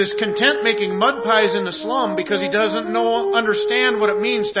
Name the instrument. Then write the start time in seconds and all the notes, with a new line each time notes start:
horn
0.00 G#4
1.13 A#4
1.70 D#4
2.26 C#4
2.57 D#4
2.83 F4
3.12 G4
3.40 G#4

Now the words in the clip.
is content making mud pies in the slum because he doesn't know, understand what it means to